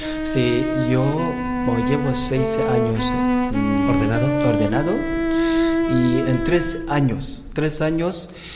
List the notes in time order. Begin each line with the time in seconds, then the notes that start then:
0.00 D#4
1.16 B3
2.35 A3
2.96 B3
3.53 C#4
4.13 D4
4.71 E4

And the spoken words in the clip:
Sí, yo llevo seis años mm, ordenado. Ordenado y en tres años, tres años